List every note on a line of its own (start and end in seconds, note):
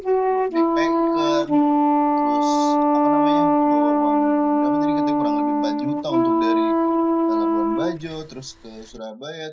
0.00 0.48 F#4
0.49 1.45 E4
1.45 6.04 D4
6.05 7.98 E4